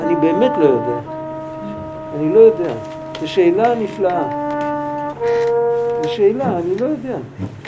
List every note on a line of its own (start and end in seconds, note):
0.00 1.03 D4
1.03 4.12 D#4
4.12 5.15 D4
5.16 6.19 A#3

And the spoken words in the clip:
אני באמת לא יודע. אני לא יודע. זו שאלה נפלאה. זו שאלה, אני לא יודע.